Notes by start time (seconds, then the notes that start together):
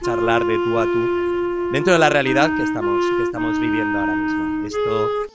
0.01 F4
2.23 D#4
2.79 F4
3.32 D#4
4.70 G#4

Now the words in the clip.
charlar de tú a tú dentro de la realidad que estamos, que estamos viviendo ahora mismo. Esto